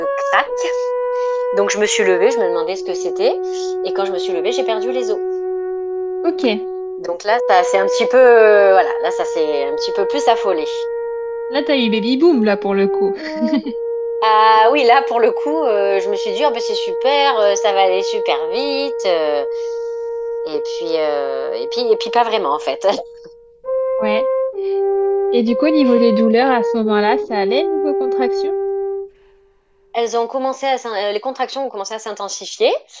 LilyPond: \new Staff \with { instrumentName = "horn" } { \time 4/4 \tempo 4 = 66 cis''8 b'4. ais'4 fis'4~ | fis'1 | b'4 ais'2.~ | ais'4. gis'8 g'8 dis'8 ais'4~ |
ais'1~ | ais'1~ | ais'2 c''4 g'4 | c''4 ais'8 gis'8 g'2 | }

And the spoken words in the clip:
crack. Donc je me suis levée, je me demandais ce que c'était, et quand je me suis levée, j'ai perdu les os. Ok. Donc là, ça c'est un petit peu, voilà, là ça s'est un petit peu plus affolé. Là, t'as eu baby boom, là, pour le coup. Ah oui, là pour le coup, euh, je me suis dit, oh, ben, c'est super, euh, ça va aller super vite. euh, et puis, euh, et puis, et puis pas vraiment en fait. Ouais. Et du coup, au niveau des douleurs, à ce moment-là, ça allait, niveau contraction? Elles ont commencé à, s'in- euh, les contractions ont commencé à s'intensifier,